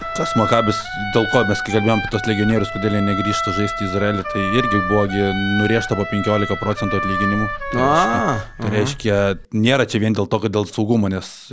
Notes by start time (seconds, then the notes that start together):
0.00 E5
0.84 F#5
1.68 G5
2.12 F#5
2.55 E5
4.23 D5
5.08 F#5
5.90 E5
6.75 D5
7.59 C#5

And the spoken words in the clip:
Kas Makabis, dėl ko mes kai kalbėjome apie tos legionierius, kodėl jie negrįžta žaisti į Izraelį, tai irgi buvogi nuriešta po 15 procentų atlyginimų. Tai reiškia, Tai reiškia, nėra čia vien dėl to, kad dėl saugumo, nes